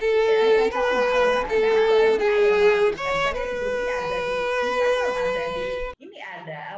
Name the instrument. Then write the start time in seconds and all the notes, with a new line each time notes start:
violin
0.00 A4
0.70 B4
1.49 A4
2.19 G#4
2.97 C#5
3.33 B4